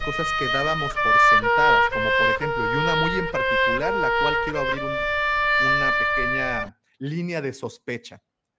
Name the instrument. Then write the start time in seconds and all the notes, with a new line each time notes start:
oboe
0.00 D#5
0.95 D5
1.42 A#4
1.91 C5
2.40 A#4
3.33 C5
3.81 A#4
4.54 C5
4.75 D5